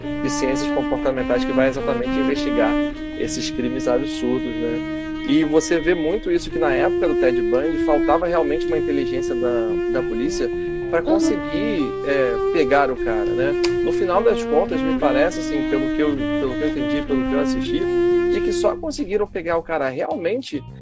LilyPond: \new Staff \with { instrumentName = "viola" } { \time 4/4 \tempo 4 = 102 d'2 c'4 ais8 c'8 | d'4 dis'2.~ | dis'2. f'4~ | f'4 e'4 f'2~ |
f'2. d'4 | g'2 f'2 | ais4 c'8 d'8 dis'4. d'8 | dis'8 d'8 c'4 f'2 | }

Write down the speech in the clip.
de ciências comportamentais que vai exatamente investigar esses crimes absurdos, né? E você vê muito isso que na época do Ted Bundy faltava realmente uma inteligência da, da polícia para conseguir uhum. é, pegar o cara, né? No final das contas, me parece, assim, pelo que eu, pelo que eu entendi, pelo que eu assisti, de que só conseguiram pegar o cara realmente